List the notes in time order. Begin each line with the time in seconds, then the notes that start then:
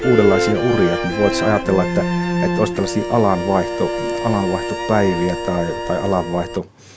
0.00 D4 F4 A4 F5
0.29 C4
0.54 A#3 D5 G5
1.08 C4 E4 C5
1.64 F3 F4 A5
2.74 A#3 D5 A#5